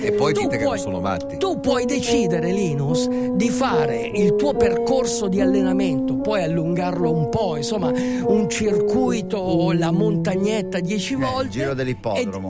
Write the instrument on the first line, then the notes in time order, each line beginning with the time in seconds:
tuba
0.00 G#3
0.42 C#4
1.65 B3
2.05 A#3
2.87 B3
3.70 A#3
4.12 G#3
4.54 A#3
5.37 C4
6.18 C#4
7.00 A#3
7.81 B3
8.22 A#3
8.65 G#3
9.04 F#3
9.46 E3
10.28 F#3